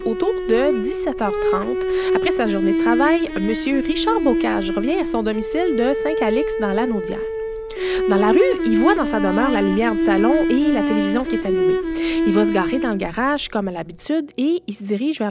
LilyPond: \new Staff \with { instrumentName = "viola" } { \time 4/4 \tempo 4 = 147 fis'2. gis'4 | fis'2 e'2 | dis'4 e'2.~ | e'4 a'2.~ |
a'2. fis'4~ | fis'4 e'4 d'2 | e'2 d'4. e'8 | fis'4 e'2. | }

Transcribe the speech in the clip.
Autour de 17h30, après sa journée de travail, M. Richard Bocage revient à son domicile de Saint-Calix dans l'Anaudière. Dans la rue, il voit dans sa demeure la lumière du salon et la télévision qui est allumée. Il va se garer dans le garage comme à l'habitude et il se dirige vers